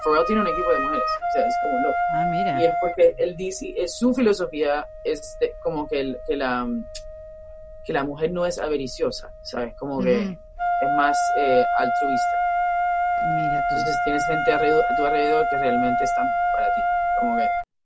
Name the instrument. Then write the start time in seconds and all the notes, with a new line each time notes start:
flute
0.00 D#5
1.20 F5
2.95 D#5
10.57 F5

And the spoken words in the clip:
Pharrell tiene un equipo de mujeres, o sea, es como loco. Ah, mira. Y es porque él dice, es, su filosofía es como que, el, que, la, que la mujer no es avariciosa, ¿sabes? Como que es más eh, altruista. Mira tú. Entonces tienes gente a tu alrededor que realmente están para ti. Como que